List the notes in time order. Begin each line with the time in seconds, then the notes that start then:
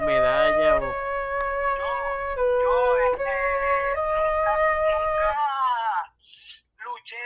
0.00 D#5
0.80 C#5
2.36 B4
3.17 C#5
3.94 D#5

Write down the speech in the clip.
medalla o Yo, yo, este, luché